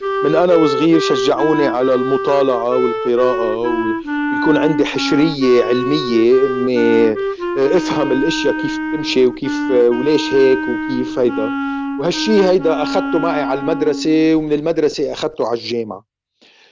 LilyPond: \new Staff \with { instrumentName = "clarinet" } { \time 4/4 \tempo 4 = 134 g'4 a'4 g'4 e'4 | g'2 a'4 fis'4 | e'4 d'2 cis'4 | fis'2 g'4 d'4 |
g'8 f'8 dis'2.~ | dis'4 d'4 dis'2~ | dis'4 cis'2 dis'4 | cis'1 | }